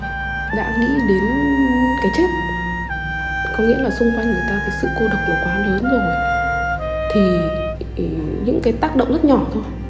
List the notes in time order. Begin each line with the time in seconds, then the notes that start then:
0.00 G5
0.49 A5
0.96 A#5
2.88 G5
3.88 G#5
4.83 G5
5.82 F5
6.78 D#5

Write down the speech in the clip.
đã nghĩ đến cái chết. Có nghĩa là xung quanh người ta cái sự cô độc nó quá lớn rồi. Thì ừ, những cái tác động rất nhỏ thôi